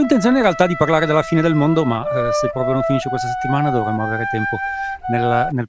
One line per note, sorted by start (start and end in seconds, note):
0.00 2.00 E5
2.02 2.52 D5
2.52 3.00 E5
3.00 3.97 F#5
3.97 4.97 G5
5.01 5.51 F#5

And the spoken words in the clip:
intenzione in realtà di parlare della fine del mondo, ma eh, se proprio non finisce questa settimana dovremmo avere tempo nel, nel